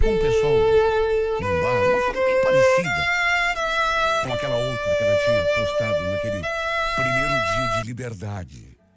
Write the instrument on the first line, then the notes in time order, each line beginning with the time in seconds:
violin
0.01 A4
1.41 B4
2.14 C5
2.83 F5
3.55 E5
4.28 D5
6.42 E5